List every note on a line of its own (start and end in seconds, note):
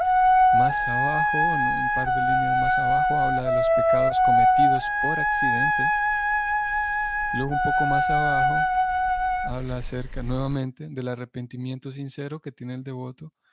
0.00 0.68 F#5
0.68 2.04 G#5
2.04 3.40 F#5
3.43 4.09 E5
4.09 4.78 F#5
4.78 7.48 G#5
7.48 9.53 F#5